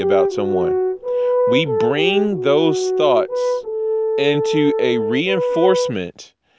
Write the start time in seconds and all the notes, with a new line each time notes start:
0.00 G4
0.30 F#4
1.02 B4
1.65 A4
1.94 G4
2.31 F#4
3.28 B4
3.64 A4
5.25 B4